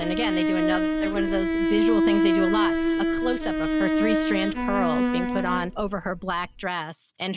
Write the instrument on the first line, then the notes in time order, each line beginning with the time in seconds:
viola
0.00 D#4
1.15 E4
3.40 D#4
4.54 B3